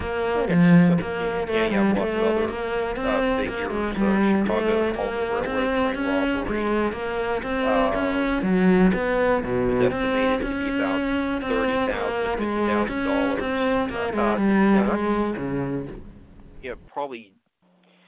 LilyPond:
\new Staff \with { instrumentName = "cello" } { \time 4/4 \tempo 4 = 121 ais4 f4 ais4 a8 g8 | a4 ais4 c'4 ais8 gis8 | g4 a4 ais4 c'4 | cis'4 gis4 ais4 c'4 |
cis'4 fis4 b4 b,4 | c'4 cis'2 c'4 | ais4 gis4 cis'4 c'4 | ais8 gis8 g4 gis4 cis4 | }